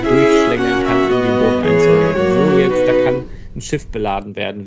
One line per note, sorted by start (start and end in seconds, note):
0.00 0.55 C#4
0.00 0.53 E4
0.00 0.57 G#4
0.00 0.56 E5
0.55 1.08 A#3
0.55 1.09 C#4
0.55 1.62 F#4
0.55 0.82 F#5
0.84 1.10 E5
1.09 1.88 B3
1.09 1.62 B3
1.09 1.63 D#5
1.62 2.15 E3
1.62 2.14 G#4
1.62 2.69 C#5
1.88 2.01 A#3
2.04 2.17 G#3
2.14 2.68 F#3
2.14 2.69 A#3
2.14 3.21 F#4
2.68 3.21 B2
2.68 3.22 D#4
2.68 3.22 B4